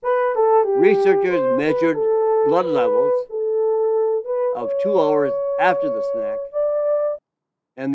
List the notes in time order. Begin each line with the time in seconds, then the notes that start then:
0.02 B4
0.35 A4
0.63 G4
1.29 C5
1.66 B4
1.94 A4
2.59 B4
3.29 A4
4.25 B4
4.58 C#5
6.52 D5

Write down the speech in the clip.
researchers measured blood levels of two hours after the snack, and